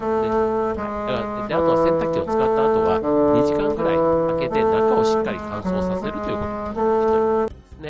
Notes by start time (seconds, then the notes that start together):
0.00 A3
0.76 G#3
1.49 E3
2.26 A3
3.01 D3
3.76 E3
4.49 A3
5.24 G#3
5.63 F#3
6.00 G#3
6.74 A3